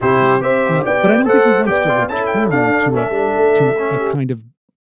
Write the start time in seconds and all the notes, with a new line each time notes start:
0.00 C3 E4 G4 C5
0.40 C4 G4 C5 E5
0.83 B3 D5 G5
1.24 A3 A4 C5 F#5
1.65 B3 G4 D5 G5
1.88 F4
2.08 C#4 E4 A4 A5
2.26 G5
2.50 D4 F5
2.92 A3 C#4 E5
3.10 G3 D4
3.36 A3
3.78 C#4
3.97 G4